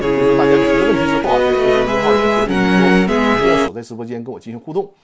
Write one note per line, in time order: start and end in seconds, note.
0.00 0.62 C#3
0.00 1.25 E4
0.00 0.93 G#4
0.00 1.22 C#5
0.66 1.24 C#4
0.93 1.23 A#4
1.23 1.54 B3
1.23 1.86 F#4
1.23 2.46 B4
1.23 1.87 D#5
1.55 1.86 A3
1.86 2.47 G#3
1.86 2.46 G#4
1.86 2.48 E5
2.46 3.08 F#3
2.46 3.07 C#4
2.46 3.08 A#4
2.46 3.07 F#5
3.07 3.39 G#3
3.07 3.37 B3
3.07 3.68 G#4
3.07 3.68 E5
3.39 3.68 A#3
3.39 3.68 C#4